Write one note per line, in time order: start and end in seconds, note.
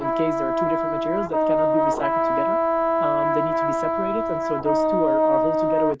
0.00 1.31 E4
1.31 1.97 D#4
2.00 4.63 E4
4.63 5.94 D#4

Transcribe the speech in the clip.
in case there are two different materials that cannot be recycled together, um, they need to be separated. And so those two are, are held together with